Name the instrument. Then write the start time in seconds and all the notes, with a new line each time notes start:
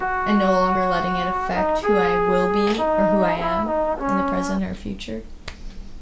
trombone
0.00 F#4
1.54 D#4
1.82 G#4
2.77 D#4
3.40 E4
3.67 D#4
3.98 C#4